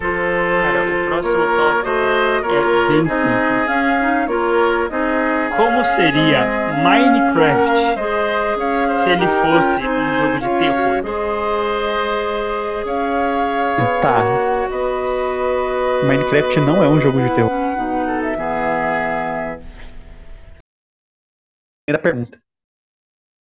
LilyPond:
<<
  \new Staff \with { instrumentName = "flute" } { \time 4/4 \tempo 4 = 98 c''2 cis''4 dis''4 | cis''4 dis''4 f''4 cis''4 | dis''4 f''4 dis''4 f''4 | fis''8 f''8 dis''4 f''4 g''4 |
gis''4 f''4 dis''2~ | dis''4 f''2 fis''4 | dis''1 | fis''4.~ fis''16 e''2~ e''16 | }
  \new Staff \with { instrumentName = "oboe" } { \time 4/4 a'2 ais'4 c''4 | ais'4 gis'2 ais'4 | gis'1 | ais'4 c''4 cis''8 c''8 ais'4 |
c''4 cis''4 c''2~ | c''4 cis''2. | b'1~ | b'4. a'8 gis'2 | }
  \new Staff \with { instrumentName = "clarinet" } { \time 4/4 f'2. fis'4 | f'4 dis'4 cis'8 dis'8 f'4 | dis'4 cis'4 gis4 cis'4~ | cis'4 gis'2 g'8 f'8 |
dis'4 f'8 fis'8 gis'2~ | gis'2. fis'4~ | fis'1 | e'8 cis'8 dis'4 b2 | }
  \new Staff \with { instrumentName = "bassoon" } { \time 4/4 f2 ais4 a4 | ais4 c'4 cis'4 ais4 | c'4 cis'4 c'4 cis'4 | ais4 gis4 cis'4 dis'8 cis'8 |
c'4 cis'4 gis2~ | gis4 cis'4. b8 ais4 | b1~ | b4 b,4 e2 | }
>>